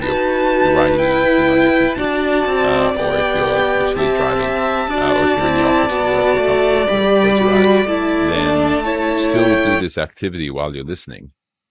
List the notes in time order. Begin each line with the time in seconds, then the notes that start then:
0.00 D#4 F#4 B4 A5
0.97 E4 G5
1.94 D4 F#4 D5 A5
2.46 C4
2.94 B3 G4 G5
3.93 C4 E5 A5
4.87 D4 F#4 D5
5.40 C4 E4
5.89 B3 F#4
6.37 A3
6.87 G3 G4 B5
7.36 F#4
7.84 A3 E4 A5
8.34 D4
8.84 E4 C#5
9.35 G5